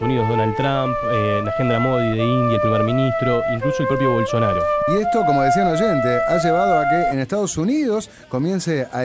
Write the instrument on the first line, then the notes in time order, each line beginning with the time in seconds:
flute
0.01 A4
0.72 D5
1.43 E5
2.17 D5
2.87 E5
3.61 C5
4.27 D5
5.01 F5
5.71 E5
6.41 F5